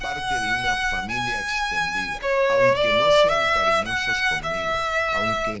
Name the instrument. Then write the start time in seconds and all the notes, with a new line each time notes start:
violin
0.00 F#5
1.08 G#5
2.22 C#5
2.75 D5
3.29 E5
3.85 F#5
4.43 E5